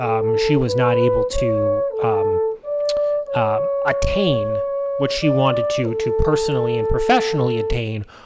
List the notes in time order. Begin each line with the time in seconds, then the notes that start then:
0.00 A4
0.65 B4
1.30 C#5
1.90 A4
2.63 D5
3.26 C#5
5.21 D5
5.84 A4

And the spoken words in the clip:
um, she was not able to um, uh, attain what she wanted to to personally and professionally attain